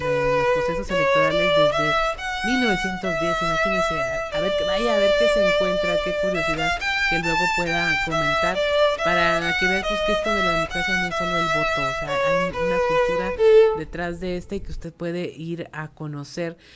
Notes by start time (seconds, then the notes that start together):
0.00 B4
0.89 C#5
1.30 D5
1.72 E5
2.18 F#5
3.03 E5
4.31 D5
6.34 E5
6.57 F5
6.80 G5
7.22 A5
7.66 G5
8.11 E5
8.54 D5
8.98 E5
9.41 F#5
9.82 D#5
10.24 E5
10.70 F#5
11.10 E5
12.07 C#5
12.53 B4
13.37 A4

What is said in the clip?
en los procesos electorales desde 1910, imagínense, a, ver que vaya a ver qué se encuentra, qué curiosidad que luego pueda comentar para que vea pues que esto de la democracia no es solo el voto, o sea, hay una cultura detrás de este que usted puede ir a conocer